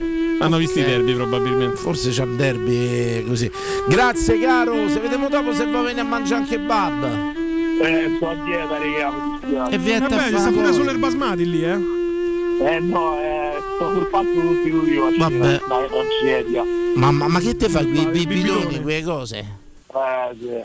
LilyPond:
\new Staff \with { instrumentName = "viola" } { \time 4/4 \tempo 4 = 102 e'4 fis'4 g'4 fis'4~ | fis'2 g'4 e'4 | d'8 cis'8 d'4 cis'4 d'4~ | d'8 e'4. d'2 |
c'4. f'4 e'8 f'4~ | f'2. g'4 | f'4 e'4 f'8 g'8 a'4 | f'2 e'4 d'4 | }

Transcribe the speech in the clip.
Hanno visto i derby probabilmente. Forse c'è un derby così. Grazie caro, se vediamo dopo se va bene a mangiare anche kebab. Eh, sto a dieta, raga, mi dispiace. E vieta Eh beh, sta pure cosa. sull'erba basmati lì, eh. Eh no, eh, sto sul passo sostitutivo a cena. Vabbè. Dai, tragedia. Ma, ma, ma che te fai quei Il bibitoni, quelle cose? Eh, sì.